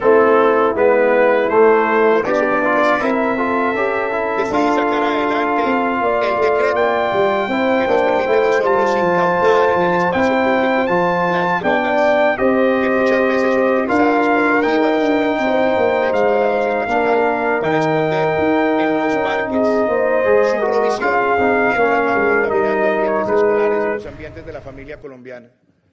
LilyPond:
<<
  \new Staff \with { instrumentName = "trumpet" } { \time 4/4 \tempo 4 = 80 a'4 b'4 c''4 d''4 | e''2 f''2~ | f''4 g''2~ g''8 a''8~ | a''4. g''4 a''4 g''8~ |
g''8 dis''2 f''4 g''8~ | g''4. f''2 g''8~ | g''2 dis''2 | f''2 dis''8. cis''16 b'4 | }
  \new Staff \with { instrumentName = "horn" } { \time 4/4 e'2. d'4 | ais'8 a'2.~ a'8 | d''2 c''2~ | c''2.~ c''8 d''8~ |
d''8 c''2 ais'4.~ | ais'8 c''2 ais'4.~ | ais'2 gis'8 c''4 ais'8 | gis'4 ais'2 gis'4 | }
  \new Staff \with { instrumentName = "trombone" } { \time 4/4 c'4 b4 a4 g'8 f'8 | e'8 f'8 g'8 e'8 f'2~ | f'2 e'8 d'8 e'8 f'8~ | f'4. e'4 f'4 d'8~ |
d'8 g'2 f'4 dis'8~ | dis'2~ dis'8 d'4 dis'8~ | dis'2. gis'8 fis'8 | f'8 dis'8 cis'4 dis'2 | }
  \new Staff \with { instrumentName = "tuba" } { \time 4/4 a4 gis4 a4 b4 | c'4 cis'4 d'4. c'8 | ais8 a8 ais8 g8 c'8 ais8 a8 g8 | f8 a8 f8 c'4 f4 b8~ |
b8 c'2 d'4 dis'8 | d'8 c'8 ais8 gis4 ais4 dis8~ | dis8 dis'4 cis'8 c'8 ais8 gis4 | cis'8 c'8 ais8 gis8 g4 gis4 | }
>>